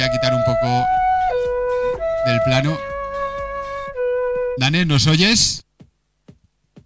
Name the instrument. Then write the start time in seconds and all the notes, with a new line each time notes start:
flute
0.00 E5
0.65 F#5
1.30 B4
1.98 E5
2.65 C#5
3.94 B4